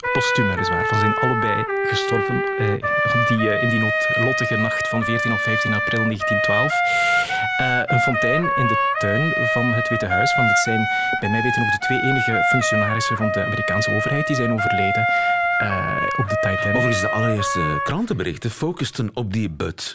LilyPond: \new Staff \with { instrumentName = "trumpet" } { \time 4/4 \tempo 4 = 107 b'4 a'2 g'4~ | g'4 d''4 dis''2~ | dis''4 d''2 dis''4 | f''4 fis''4 f''8 dis''8 cis''4 |
dis''2 f''4 fis''4 | gis''4 fis''4 f''8 dis''8 cis''8 dis''8~ | dis''2 f''2 | cis''4 dis''2 cis''4 | }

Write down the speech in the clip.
Postuum weliswaar. Ze zijn allebei gestorven eh, die, eh, in die noodlottige nacht van 14 of 15 april 1912. Uh, een fontein in de tuin van het Witte Huis. Want het zijn bij mij weten ook de twee enige functionarissen van de Amerikaanse overheid die zijn overleden uh, op de Titanic. Overigens, de allereerste krantenberichten focusten op die Butt.